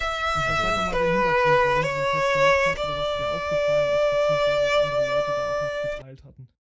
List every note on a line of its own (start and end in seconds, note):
0.00 0.92 E5
0.92 1.83 B4
1.83 2.75 C#5
2.76 5.99 D5